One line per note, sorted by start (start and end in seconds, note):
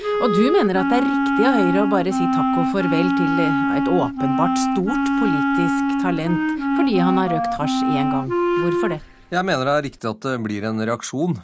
0.00 0.69 G#4
0.73 2.07 C#4
2.07 2.76 C4
2.76 4.13 C#4
4.14 4.83 C4
4.83 6.21 C#4
6.22 6.57 D#4
6.57 6.90 C#4
6.90 7.23 C4
7.23 7.57 A#3
7.60 8.27 C4
8.27 8.96 F4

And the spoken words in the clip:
Og du mener at det er riktig av Høyre å bare si takk og farvel til et åpenbart stort politisk talent fordi han har røkt hasj én gang. Hvorfor det? Jeg mener det er riktig at det blir en reaksjon.